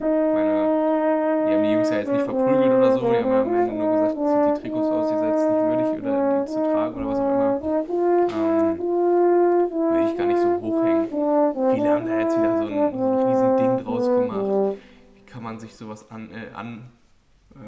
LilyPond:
\new Staff \with { instrumentName = "horn" } { \time 4/4 \tempo 4 = 130 dis'1~ | dis'8 cis'8 c'4. ais8 c'8 f'8 | dis'4 d'4 dis'2~ | dis'4 cis'4 dis'4 cis'4~ |
cis'8 dis'8 f'4 e'4 f'4~ | f'4 e'4 f'4 e'4 | d'4 c'8 d'8 e'4. d'8 | c'2 b4 g4 | }